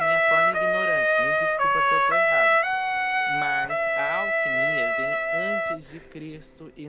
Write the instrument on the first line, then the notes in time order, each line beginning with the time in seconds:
trumpet
0.00 E5
0.54 D#5
1.58 C#5
2.11 E5
2.62 F#5
3.69 E5